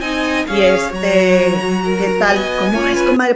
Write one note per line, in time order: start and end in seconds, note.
0.00 0.46 C4
0.00 0.47 D#4
0.00 0.45 D#5
0.00 0.45 G#5
0.46 0.92 C#4
0.46 0.90 G#4
0.46 1.82 C#5
0.46 0.91 F5
0.90 2.27 F#3
0.90 2.70 F#4
0.90 2.27 A#5
1.84 2.26 A#4
2.26 2.72 B3
2.26 2.71 D#5
2.26 3.17 G#5
2.73 3.17 C#4
2.73 3.17 F4
2.73 2.94 C#5
2.94 3.16 B4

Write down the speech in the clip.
Y este, ¿qué tal? ¿Cómo ves, comadre?